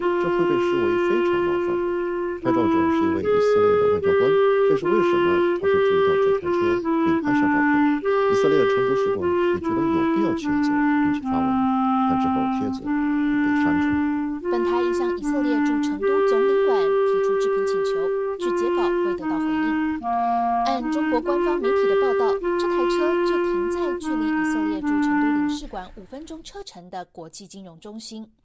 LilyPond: \new Staff \with { instrumentName = "clarinet" } { \time 4/4 \tempo 4 = 75 f'2. e'4 | gis'4 g'4 f'4 g'4 | f'8 e'8 d'4 g'4. f'8 | e'4 d'4 c'2 |
d'2 f'4 d'4 | g'2. f'4 | dis'4 ais4 dis'8 f'8 g'4 | f'2 dis'4 d'4 | }